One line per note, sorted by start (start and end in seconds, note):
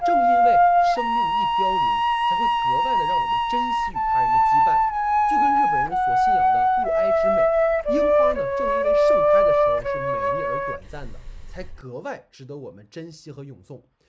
0.00 0.95 F5
0.95 3.90 A#5
3.93 4.90 A5
4.90 5.88 G#5
5.88 6.84 F#5
6.84 7.82 E5
7.84 8.33 D5
8.34 8.83 C#5
8.83 9.81 D5
9.82 10.81 C#5